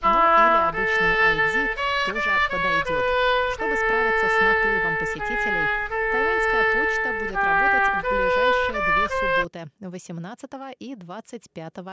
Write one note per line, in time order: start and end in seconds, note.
0.02 0.72 E4
0.72 1.76 A4
1.76 2.12 C#5
2.15 2.49 D5
2.49 2.84 C#5
2.85 3.56 B4
3.58 5.18 A4
5.18 5.89 G#4
5.90 7.32 A4
7.33 8.03 G4
8.03 8.73 B4
8.73 9.08 D5
9.09 9.45 C5